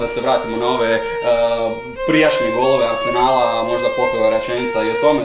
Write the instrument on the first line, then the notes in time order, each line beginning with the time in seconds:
violin
0.00 A#4
1.95 C5
2.61 C#5
3.25 C5
4.55 A#4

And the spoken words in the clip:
da se vratimo na ove uh, prijašnje golove Arsenala, možda pokoja rečenica i o tome,